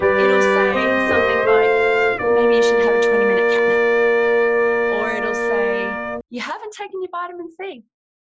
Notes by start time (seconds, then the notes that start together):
0.00 G3 G4 B4 D5
0.72 C4 C5 D#5
1.12 A#3
1.44 A3 F4 F5
2.18 A#3 A#4 D5